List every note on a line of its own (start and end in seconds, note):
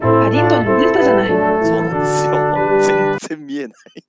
0.00 0.64 A2
0.00 0.32 C4
0.00 0.32 E4
0.00 2.54 A4
0.32 0.64 D4
0.32 0.63 F4
0.63 0.93 A3
0.63 0.96 C4
0.63 1.27 E4
0.93 1.25 G3
0.93 1.27 B3
1.27 1.61 F#3
1.27 1.90 A3
1.27 1.59 D4
1.60 1.91 E3
1.60 1.90 E4
1.90 2.55 D3
1.90 3.18 D4
1.90 2.53 F#4
2.54 3.18 G3
2.54 3.18 G4
2.54 3.18 B4